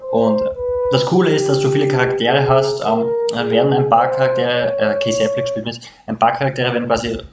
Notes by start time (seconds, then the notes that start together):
0.00 C5
0.55 B4
1.10 G4
2.23 G#4
2.83 A#4
3.36 G#4
3.93 C5
4.51 C#5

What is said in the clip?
Und das Coole ist, dass du viele Charaktere hast. Ähm, werden ein paar Charaktere, äh, Casey Affleck spielt mit, ein paar Charaktere werden quasi